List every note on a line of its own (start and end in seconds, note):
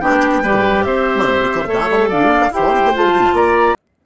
0.00 0.43 B3
0.00 0.43 D4
0.00 0.42 G4
0.00 0.83 G5
0.42 0.84 G3
0.42 1.66 G4
0.42 0.84 B4
0.83 1.66 C4
0.83 1.68 C5
0.83 2.09 E5
1.66 2.08 A3
1.66 2.50 A4
1.66 2.09 C#5
2.09 2.51 D4
2.09 2.51 D5
2.09 2.52 F5
2.51 2.93 E4
2.51 2.94 G4
2.51 3.34 C5
2.51 2.95 G5
2.94 3.75 F4
2.94 3.33 F4
2.94 3.35 A5
3.33 3.75 A#3
3.33 3.75 D5
3.33 3.75 A#5